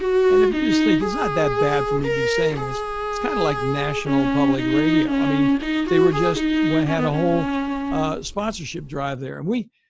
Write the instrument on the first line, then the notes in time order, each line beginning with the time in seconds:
viola
0.00 F#4
0.52 D#4
1.00 G#4
2.03 A#4
2.56 G#4
4.05 C#4
4.58 D#4
5.07 C#4
5.61 D#4
5.86 F#4
6.12 G#4
6.35 D#4
6.86 C#4
6.97 B3
7.13 C#4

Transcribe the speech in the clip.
And if you just think it's not that bad for me to be saying this, it's kind of like national public radio. I mean, they were just had a whole uh, sponsorship drive there, and we